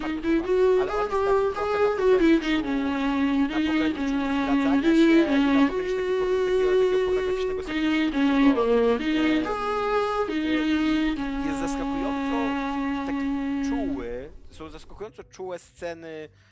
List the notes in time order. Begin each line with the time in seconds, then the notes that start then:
0.00 D#4
0.23 E4
0.44 F#4
0.88 G#4
1.09 G4
1.55 G#4
1.98 F#4
2.19 E4
2.41 D#4
2.63 C#4
3.49 D#4
3.96 C#4
4.83 E4
5.26 C#4
5.68 F#4
7.67 D#4
8.12 C#4
8.54 A#3
8.99 D#4
9.44 G#4
10.28 D#4
11.16 C#4